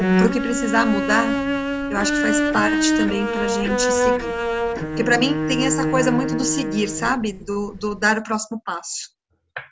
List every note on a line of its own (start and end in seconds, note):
0.00 0.27 F#3
0.27 1.95 C#4
2.01 2.54 D4
2.54 3.08 D#4
3.08 3.64 A#3
3.68 4.20 B3
4.20 4.76 A#3
4.80 7.04 D#3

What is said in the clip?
que precisar mudar, eu acho que faz parte também para a gente seguir. Porque para mim tem essa coisa muito do seguir, sabe? Do, do dar o próximo passo.